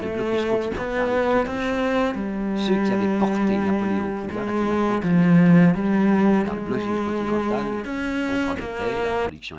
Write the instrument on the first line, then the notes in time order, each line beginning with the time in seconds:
cello
0.00 A3
0.77 B3
1.46 C4
2.15 G3
4.31 G#3
5.03 F3
5.74 G3
6.45 G#3
7.85 C#4
8.59 A#3